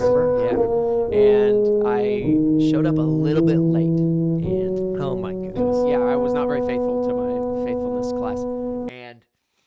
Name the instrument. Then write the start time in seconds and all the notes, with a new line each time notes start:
tuba
0.00 B3
0.56 A#3
1.10 G#3
2.23 D#3
3.32 E3
4.44 F#3
5.56 B3